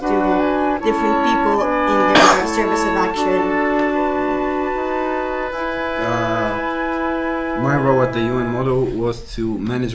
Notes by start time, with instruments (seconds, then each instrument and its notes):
0.00 bassoon D4, clarinet F#4, oboe B4, flute F#5
0.38 flute G#5
0.78 bassoon C#4, clarinet E4, oboe C#5, flute A5
1.57 bassoon B3, clarinet D4, oboe D5, flute G#5
2.35 bassoon A3, clarinet E4, oboe C#5, flute A5
3.13 bassoon D4, clarinet F#4, oboe A4
3.94 oboe B4
4.74 bassoon D#4
5.51 bassoon E4, clarinet E4, flute G#5